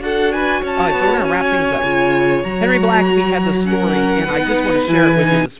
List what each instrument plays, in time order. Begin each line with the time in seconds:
0.00 cello D4, viola F#4, violin A4 F#5
0.32 violin B4 G#5
0.61 cello C#4, violin C#5 A5
0.92 cello B3
1.19 cello C#4, violin G#5
1.82 cello C#3, viola F4
2.43 cello F#3, viola F#4, violin A#5
3.64 viola C#4, violin A#4 F#5
4.24 cello B3, viola D#4, violin B4
4.87 cello E3, viola E4, violin G#5
5.17 viola D#4